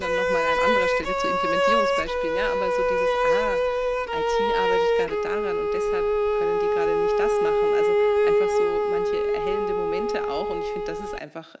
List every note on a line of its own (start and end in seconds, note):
0.00 1.02 B4
1.04 2.06 C#5
2.06 4.06 B4
4.06 5.08 A#4
5.09 11.19 G#4